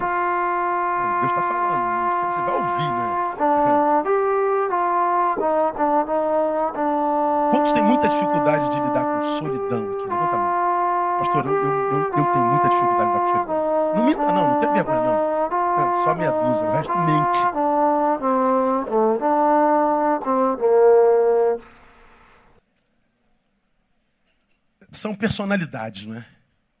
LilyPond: \new Staff \with { instrumentName = "trombone" } { \time 4/4 \tempo 4 = 89 f'1~ | f'4 d'4 g'4 f'4 | dis'8 d'8 dis'4 d'2~ | d'2 g'4 f'4~ |
f'4 g'4 f'2 | dis'4 d'4 dis'4 f'4 | dis'4 f'4 d'4 c'4 | a8 d'4. c'8 ais4. | }